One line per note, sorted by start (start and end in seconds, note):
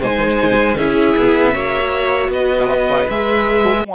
0.00 0.76 G#3
0.00 0.77 D#4
0.00 0.77 C5
0.00 0.77 G#5
0.76 1.15 C#4
0.76 1.54 E4
0.76 1.53 G#4
0.76 2.31 E5
1.16 1.54 B3
1.53 2.28 A#3
1.53 3.08 F#4
1.53 2.30 C#5
2.28 3.05 B3
2.28 3.84 B4
2.28 3.09 D#5
3.08 3.84 G#3
3.08 3.84 G#4
3.08 3.84 E5